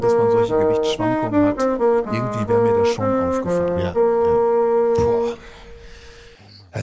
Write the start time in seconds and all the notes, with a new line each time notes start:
0.00 A#3
0.47 D#3
0.98 D#4
1.30 D4
1.57 C4
1.78 A#3
2.05 G#3
2.47 A#3
2.99 C4
3.44 F3
3.93 A#3